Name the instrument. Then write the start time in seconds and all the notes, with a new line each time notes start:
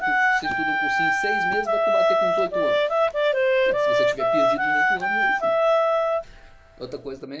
clarinet
0.00 F#5
0.42 G5
1.65 E5
2.51 D5
2.89 E5
3.13 D5
3.33 C5
3.72 D5
4.18 E5
4.57 F#5
5.00 G5
5.40 E5